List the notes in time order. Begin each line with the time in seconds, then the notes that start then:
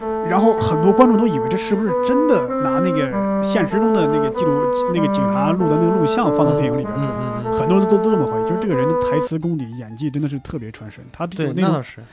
0.00 A3
1.86 B3
2.47 C4
3.11 G3
3.69 A3
4.33 B3
4.95 G3
5.58 A3
6.21 D3
6.82 G#3
7.42 A3
8.70 B3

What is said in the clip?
然后很多观众都以为这是不是真的拿那个现实中的那个记录那个警察录的那个录像放到电影里边去了。嗯嗯嗯，很多都都都这么怀疑，就是这个人的台词功底、演技真的是特别传神，他有，那种